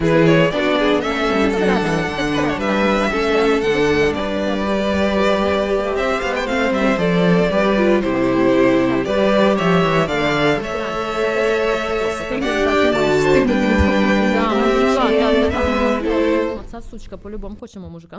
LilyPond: <<
  \new Staff \with { instrumentName = "violin" } { \time 4/4 \tempo 4 = 116 b'8 cis''8 d''4 e''4 fis''4~ | fis''4 e''2 fis''4 | d''2.~ d''8 e''8 | f''16 g''16 f''8 e''8 d''2 c''8~ |
c''4. d''4 e''4 f''8~ | f''8 e''2.~ e''8 | fis''8 g''8 a''4 g''2 | e''4 d''4 e''4 c''4 | }
  \new Staff \with { instrumentName = "violin" } { \time 4/4 gis'4 fis'8 gis'8 a'2~ | a'8 b'16 cis''16 b'4 a'2 | b'2.~ b'8 c''8~ | c''2~ c''8 b'4 g'8~ |
g'4. b'4 cis''4 d''8~ | d''8 cis''2.~ cis''8 | d''4. c''8 b'2 | g'4 a'4 b'4 a'4 | }
  \new Staff \with { instrumentName = "viola" } { \time 4/4 e'4 d'4 cis'4 d'4~ | d'2 cis'4 d'4~ | d'4 g'2.~ | g'8 c'4 a'4 g'8 f'8 e'8~ |
e'4. g'2 a'8~ | a'1 | g'4 fis'4 d'2 | c'2 b4 e'4 | }
  \new Staff \with { instrumentName = "cello" } { \time 4/4 e4 b4 a8 g8 fis8 e8 | d4 g4 a4 d4 | g2.~ g8 c'8 | b8 a8 g8 f4 g4 c8~ |
c4. g4 f8 e8 d8~ | d8 a2.~ a8 | d'4 d4 g2 | c'4 a4 gis4 a4 | }
>>